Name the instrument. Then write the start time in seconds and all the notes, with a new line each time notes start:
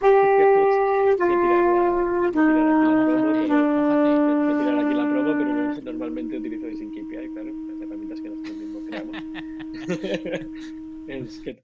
saxophone
0.01 G4
1.16 F4
2.32 D#4
3.46 D4
5.77 D#4